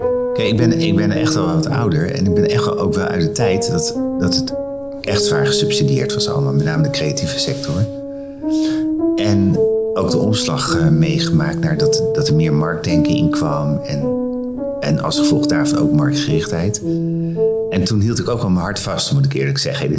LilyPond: \new Staff \with { instrumentName = "tuba" } { \time 4/4 \tempo 4 = 107 b4 e4 dis4 cis4 | gis2 ais4 c'4 | cis'4 gis2. | cis'2. dis'4 |
e'4 a4 b4 e4~ | e4 a2 d'4 | cis'4 b4 cis'4 d'4~ | d'4 gis4 e4 a4 | }